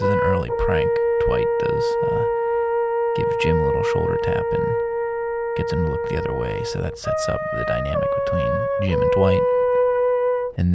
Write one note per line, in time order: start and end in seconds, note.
0.00 0.46 B4
0.48 7.04 A#4
7.04 7.94 D#5
7.94 8.88 C#5
8.90 10.54 B4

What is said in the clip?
is an early prank Dwight does uh, gives Jim a little shoulder tap and gets him to look the other way. So that sets up the dynamic between Jim and Dwight. And